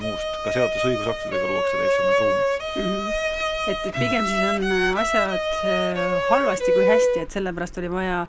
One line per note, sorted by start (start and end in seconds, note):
0.00 1.31 D#5
1.31 2.59 C#5
2.59 3.91 D#5
3.93 4.59 E5
4.62 4.95 F#5
4.96 5.28 E5
5.28 5.94 D#5
5.95 6.59 C#5
6.59 7.25 B4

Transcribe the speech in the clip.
muust, ka seadus õigusaktidega luuakse täitsa meil ruumi mm. -hmm et, et pigem siis on asjad halvasti kui hästi, et sellepärast oli vaja äh,